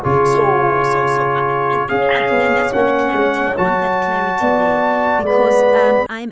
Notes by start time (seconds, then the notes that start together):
0.00 C#3 F4 G#4 C#5
1.88 C#4 G#4 C#5 F5
2.30 B3
2.72 A#3 C#4 F#5
3.12 G#3
3.57 F#3 F#4 A5
4.40 B3 D5
5.22 G#3 B3 B5